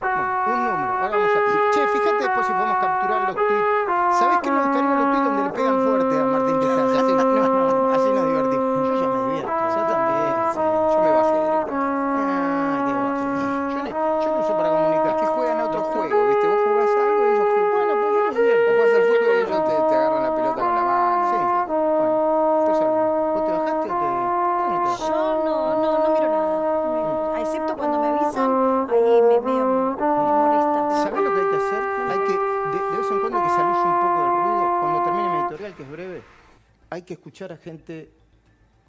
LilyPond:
\new Staff \with { instrumentName = "trombone" } { \time 4/4 \tempo 4 = 54 fis'4 gis'4 fis'4 gis'8 f'8 | cis'4 c'2.~ | c'8 e'4 dis'4 cis'4.~ | cis'8 dis'2 gis'4.~ |
gis'8 ais'4 dis'4 f'4 dis'8~ | dis'4. f'4 dis'4.~ | dis'4 d'8 c'8 ais8 c'8 d'4 | g'2 f'2 | }